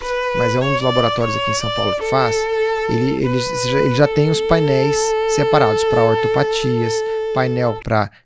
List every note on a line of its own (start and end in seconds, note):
0.01 0.61 B4
0.61 0.80 C#5
0.80 1.20 D5
1.21 1.60 C#5
1.60 1.99 D5
1.99 3.19 A4
3.22 4.02 B4
4.02 7.82 A4